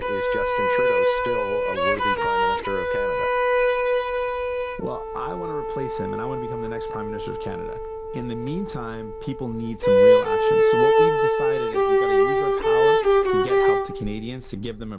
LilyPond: \new Staff \with { instrumentName = "violin" } { \time 4/4 \tempo 4 = 138 b'1 | cis''8 b'8 ais'4 b'2~ | b'2. a'4~ | a'1~ |
a'1~ | a'2~ a'8 b'4 a'8~ | a'2. g'4~ | g'4 a'4 g'8 fis'8 g'4 | }